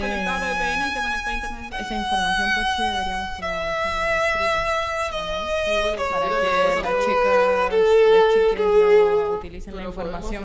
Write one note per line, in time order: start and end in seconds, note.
0.00 1.71 G#5
1.71 3.41 F#5
3.41 5.11 E5
5.11 5.96 D#5
5.97 6.83 C#5
6.84 7.69 B4
7.70 8.56 A4
8.56 9.42 G#4